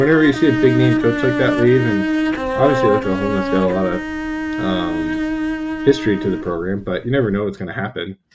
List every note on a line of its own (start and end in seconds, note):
0.00 0.33 F4
0.33 1.00 D#4
1.00 1.66 D4
1.66 2.34 D#4
2.36 3.02 C4
3.02 3.70 C#4
3.71 6.41 D#4